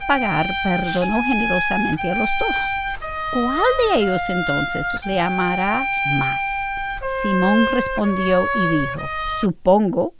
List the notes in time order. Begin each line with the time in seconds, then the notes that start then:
0.00 G5
1.00 G#5
1.97 G5
3.01 D#5
3.99 F5
5.01 G5
7.01 C5
8.02 C#5
8.97 D#5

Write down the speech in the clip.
pagar, perdonó generosamente a los dos. ¿Cuál de ellos entonces le amará más? Simón respondió y dijo, supongo